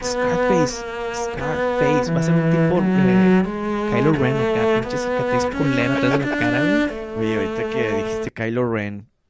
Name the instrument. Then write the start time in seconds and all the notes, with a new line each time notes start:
cello
0.00 B3
0.69 A#3
1.39 B3
2.06 E3
2.76 F#3
3.45 G#3
4.16 A3
4.83 B3
5.52 C#4
6.23 D4
6.89 A3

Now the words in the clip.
Scarface. Scarface. Va a ser un tipo eh, Kylo Ren acá. Pinche cicatriz culera atrás de la cara, güey. Oye, ahorita que dijiste Kylo Ren,